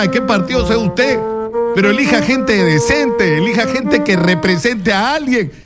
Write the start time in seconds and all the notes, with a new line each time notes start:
0.00 C4
0.50 F3
0.98 A3
1.51 A#3
1.80 C4
2.03 D4
2.29 C4
2.56 A#3
3.59 C4
3.83 D4
4.11 D#4